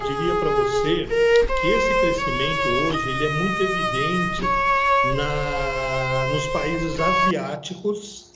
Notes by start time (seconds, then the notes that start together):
0.00 G#4
1.10 A#4
1.48 C5
2.18 C#5
2.93 D#5
4.42 C#5
5.13 C5
6.98 C#5